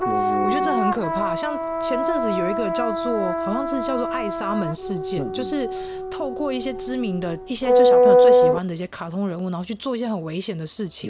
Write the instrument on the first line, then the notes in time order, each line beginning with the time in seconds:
trombone
0.00 F#4
0.96 E4
4.76 F#4
7.61 B3